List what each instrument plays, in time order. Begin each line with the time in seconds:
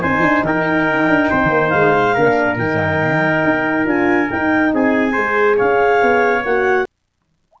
0.00 tuba C4, horn D#4, trumpet C5, clarinet G#5
0.21 tuba D4
0.45 tuba D#4, trumpet A#4, clarinet G5
1.08 tuba D4
1.30 tuba C4, trumpet C5
1.49 tuba A#3
1.69 tuba G#3, clarinet F5
2.14 tuba A#3, horn D4, trumpet A#4
2.57 tuba D#3, horn D#4, clarinet G5
3.44 tuba D#4
3.84 tuba D4, horn F4, clarinet G#5
4.30 horn D#4, tuba D#4, clarinet G5
4.73 tuba C4, trumpet G#4, clarinet G#5
5.11 tuba G#3, horn G#4, trumpet C5
5.56 tuba C#4, trumpet C#5, clarinet F5
6.01 tuba B3
6.44 tuba A#3, horn F#4, clarinet F#5